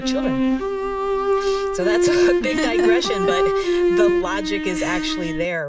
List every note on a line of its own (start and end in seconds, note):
0.00 0.59 C4
0.59 1.80 G4
1.80 2.41 F4
2.43 2.71 D#4
2.71 3.01 F4
3.04 3.63 G4
3.63 4.23 F4
4.25 5.45 D#4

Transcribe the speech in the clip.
children. So that's a big digression, but the logic is actually there,